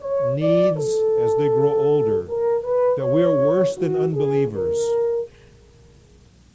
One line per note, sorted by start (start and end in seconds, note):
0.00 0.38 C#5
0.40 0.76 D5
0.76 2.26 A4
2.28 2.63 A#4
2.63 2.99 B4
2.99 3.74 C#5
3.77 4.12 F#4
4.12 4.50 G#4
4.54 5.29 A#4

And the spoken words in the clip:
needs as they grow older, that we are worse than unbelievers.